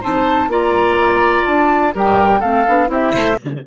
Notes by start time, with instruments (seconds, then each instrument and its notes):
0.00 bassoon C4, clarinet D#4, oboe C5, flute A5
0.48 bassoon A#3, clarinet F4, oboe D5, flute A#5
1.45 bassoon D4, flute A5
1.93 bassoon G3, clarinet G4, oboe A#4, flute G5
2.39 bassoon A3, clarinet C4, oboe A4, flute F5
2.67 bassoon B3, clarinet D4
2.86 bassoon C4, clarinet E4, oboe G4, flute E5
3.12 bassoon A3, oboe C5